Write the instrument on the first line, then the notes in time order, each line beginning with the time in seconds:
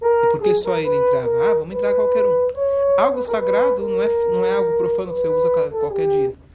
horn
0.01 A#4
0.40 G#4
0.64 A#4
0.84 B4
1.22 A#4
1.72 B4
2.54 C#5
3.14 B4
3.27 A#4
3.37 B4
3.79 A#4
5.07 B4
5.71 A4
5.90 G4